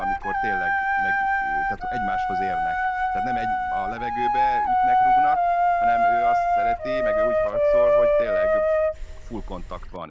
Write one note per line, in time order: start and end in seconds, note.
0.00 0.18 G5
0.22 0.33 G#5
0.33 1.76 G5
1.80 3.94 F#5
3.95 4.65 G#5
4.65 5.34 F#5
5.34 6.77 F5
6.78 7.50 D#5
7.51 8.23 D5
8.23 8.94 D#5